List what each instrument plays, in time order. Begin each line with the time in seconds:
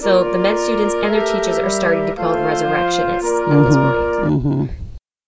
0.00 bassoon A#3, clarinet F4, oboe A#4, flute D5
1.07 bassoon A3, clarinet G4, flute E5
1.60 bassoon G3
2.15 bassoon A3, clarinet F4, oboe C5, flute F5
2.65 bassoon F3
3.21 bassoon A#3, oboe A#4, flute D5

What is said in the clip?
so the med students and their teachers are starting to be called resurrectionists at this point. Mm-hmm.